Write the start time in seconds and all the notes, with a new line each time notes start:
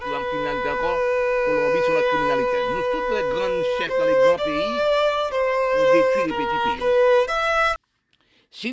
0.00 B4
3.89 C5
4.37 D5
5.31 C5
6.28 A#4
6.80 B4
7.28 E5